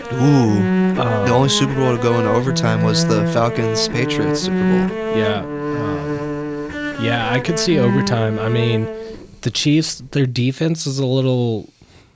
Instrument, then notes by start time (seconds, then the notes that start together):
cello
0.00 A#3
0.47 F#3
0.97 B3
1.44 G#3
1.73 A3
1.96 B3
2.45 E3
3.42 A3
3.92 D3
4.41 F#3
4.88 A3
5.36 D3
6.71 D4
6.95 C#4
7.22 B3
7.45 A3
7.70 G3
8.16 A3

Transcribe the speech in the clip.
ooh. Um, the only Super Bowl to go into overtime was the Falcons Patriots Super Bowl. yeah, um, yeah, I could see overtime. I mean, the Chiefs, their defense is a little,